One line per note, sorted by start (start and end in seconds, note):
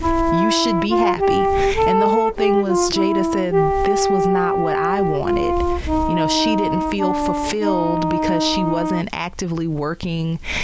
0.00 0.87 E4
0.87 1.16 F4
1.16 1.73 G4
1.73 2.31 A4
2.36 2.64 G4
2.64 2.90 F4
2.90 3.48 E4
3.48 5.21 G4
5.21 5.79 F4
5.83 6.95 D#4
6.95 7.54 D4
7.56 9.02 D#4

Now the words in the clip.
You should be happy. And the whole thing was Jada said, This was not what I wanted. You know, she didn't feel fulfilled because she wasn't actively working